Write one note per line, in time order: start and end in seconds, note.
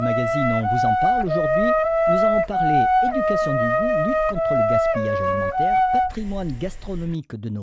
0.00 0.61 E5
0.62 1.23 F#5
1.27 1.83 D#5
1.83 2.44 E5
2.50 3.10 F#5
3.10 4.33 D#5
4.34 4.93 E5
4.93 5.51 C#5
5.51 6.12 F#5